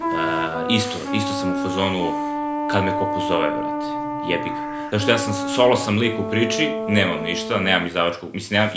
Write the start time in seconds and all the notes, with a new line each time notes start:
0.00 E4
0.50 B3
1.01 C#4
1.96 D4
4.94 C#4
5.93 A3